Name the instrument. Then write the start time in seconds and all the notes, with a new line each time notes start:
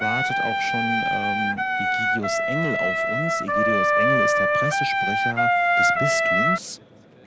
trumpet
0.00 F#5
0.30 G5
1.57 F#5
2.22 E5
3.47 D5
4.70 G5
5.36 F5
5.95 E5